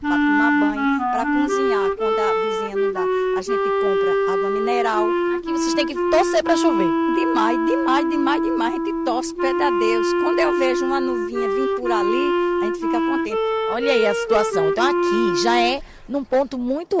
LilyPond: \new Staff \with { instrumentName = "clarinet" } { \time 4/4 \tempo 4 = 122 d'4. cis'8 b8 d'8 g'4 | a'4. g'8 fis'4 g'4~ | g'2 f'4 e'4 | f'4 e'2.~ |
e'2. f'4~ | f'2. g'4 | f'2 e'4 a'4 | ais'4 a'8 g'8 f'2 | }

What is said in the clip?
para tomar banho, para cozinhar quando a vizinha não dá. A gente compra água mineral. Aqui vocês têm que torcer para chover. Demais, demais, demais, demais. A gente torce pé a Deus. Quando eu vejo uma nuvinha vir por ali, a gente fica contente. Olha aí a situação. Então aqui já é num ponto muito